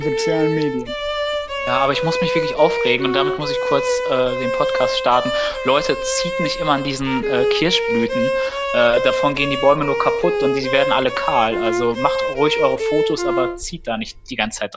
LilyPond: \new Staff \with { instrumentName = "violin" } { \time 4/4 \tempo 4 = 141 a'2 d''4. cis''8~ | cis''8 b'4. ais'4 fis'4 | b'2 c''2 | d''4 c''2.~ |
c''8 ais'8 gis'4 ais'4 c''4 | cis''4 c''4 cis''4 ais'4 | gis'4 c''4 cis''4 f'4 | c''4 ais'4 a'4 f'4 | }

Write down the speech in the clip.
sozialen Medien. Ja, aber ich muss mich wirklich aufregen und damit muss ich kurz äh, den Podcast starten. Leute, zieht nicht immer an diesen äh, Kirschblüten. Äh, davon gehen die Bäume nur kaputt und die werden alle kahl. Also macht ruhig eure Fotos, aber zieht da nicht die ganze Zeit